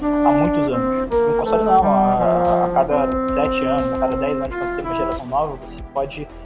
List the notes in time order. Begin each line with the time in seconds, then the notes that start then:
0.00 D4
0.71 C4
1.09 A#3
1.43 A3
1.81 G3
2.17 F3
2.88 C4
4.50 F4
4.83 E4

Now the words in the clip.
há muitos anos. E um console não, a, a, cada 7 anos, a cada 10 anos, quando você tem uma geração nova, você pode